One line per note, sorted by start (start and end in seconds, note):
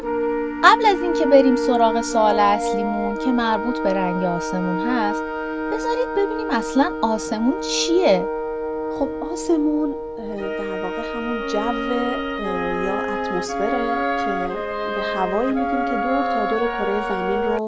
0.00 3.10 A#3
0.00 3.11 D4
0.00 10.36 A#4
0.00 2.10 A#4
2.10 3.11 F5
3.11 7.25 D#4
3.11 10.39 D#4
3.11 12.42 G5
7.25 10.36 D#3
10.36 11.38 D#4
10.36 12.40 A#4
10.36 13.47 D#5
11.38 12.41 C#4
12.40 13.47 C4
12.40 16.54 G#4
12.40 13.46 G#5
13.47 14.50 C#4
13.47 14.48 C#5
13.47 14.50 F5
14.48 15.53 G#3
14.48 15.52 C5
14.48 15.54 D#5
15.53 16.05 C#4
15.53 17.59 C#5
15.53 16.54 F5
16.06 16.58 C4
16.54 17.57 F#5
16.60 17.59 A#3
16.60 17.59 A#4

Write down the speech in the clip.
قبل از اینکه بریم سراغ سوال اصلیمون که مربوط به رنگ آسمون هست بذارید ببینیم اصلا آسمون چیه؟ خب آسمون در واقع همون جو یا اتمسفره که به هوایی میگیم که دور تا دور کره زمین رو